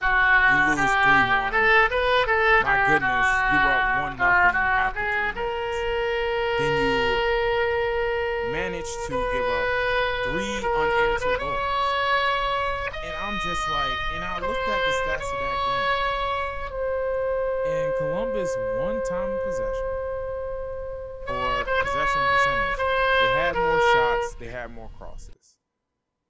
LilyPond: \new Staff \with { instrumentName = "oboe" } { \time 4/4 \tempo 4 = 79 fis'4 g'4 a'8 b'8 a'8 g'8 | fis'4. f'8 fis'8 gis'8 ais'4~ | ais'1 | b'2 ais'8. b'16 cis''4~ |
cis''4 dis''2 c''4 | cis''2 c''2~ | c''1 | cis''8 c''16 cis''4~ cis''16 c''4 ais'4 | }